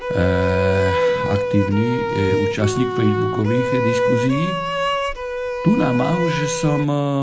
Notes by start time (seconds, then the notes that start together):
0.00 B4
1.70 A#4
2.59 F#4
3.44 B4
4.29 C#5
5.15 B4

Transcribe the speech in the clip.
aktívny e, účastník facebookových diskuzí, tú námahu, že som e,